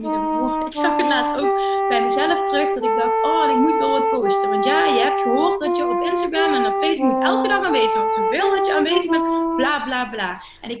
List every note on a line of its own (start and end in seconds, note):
0.00 0.70 D#4
0.72 1.38 D4
1.38 2.78 G4
2.79 4.19 A4
4.19 5.58 G4
5.59 6.29 F4
6.30 6.95 G4
6.95 7.65 C4
7.66 8.36 A4
8.36 8.86 G4
8.86 9.03 F4
9.04 9.74 E4